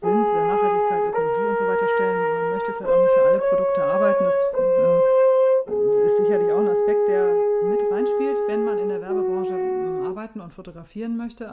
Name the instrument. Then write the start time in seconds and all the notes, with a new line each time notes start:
horn
0.02 G#4
1.13 A#4
2.85 C5
3.39 C#5
4.53 C5
5.67 G#4
9.06 F#4